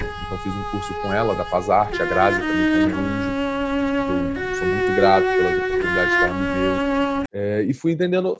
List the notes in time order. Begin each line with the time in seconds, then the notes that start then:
0.00 G#4
1.92 F4
2.40 D#4
2.92 C#4
4.35 F#4
5.82 F4
6.28 C#4